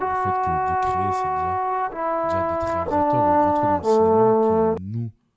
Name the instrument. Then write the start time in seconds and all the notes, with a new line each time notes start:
trombone
0.00 F#4
1.91 E4
2.89 D4
3.81 A3